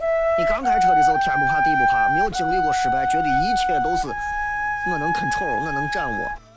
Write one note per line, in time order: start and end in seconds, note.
0.00 0.58 E5
0.62 1.12 F#5
1.12 2.28 G5
2.31 4.04 F#5
4.06 6.37 G#5